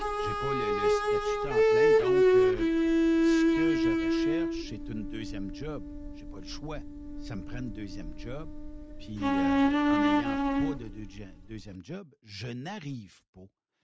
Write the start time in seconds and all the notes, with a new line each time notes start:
0.00 G#4
1.51 A4
2.02 F#4
2.58 E4
4.61 D4
9.21 C#4
9.72 D4
10.23 C#4